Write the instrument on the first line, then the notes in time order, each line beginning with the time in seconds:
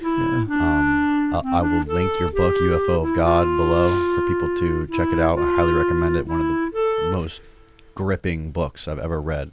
clarinet
0.00 E4
0.46 D4
1.40 C4
1.60 D4
1.86 A4
2.32 G4
3.00 E4
3.23 F4
4.88 E4
5.33 F4
6.25 E4
6.71 A4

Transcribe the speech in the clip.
yeah. Um, I, I will link your book, UFO of God, below for people to check it out. I highly recommend it. One of the most gripping books I've ever read.